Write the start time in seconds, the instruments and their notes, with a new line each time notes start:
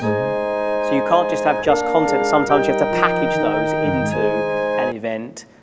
0.00 tuba G#3, trombone D#4, horn C5, trumpet G#5
1.65 tuba A#3, trombone D4, horn A#4, trumpet F5
2.04 tuba G#3
2.47 tuba G3, trombone D#4, trumpet G5
2.91 tuba F3
3.30 tuba D#3
4.10 tuba G#3, horn C5, trumpet G#5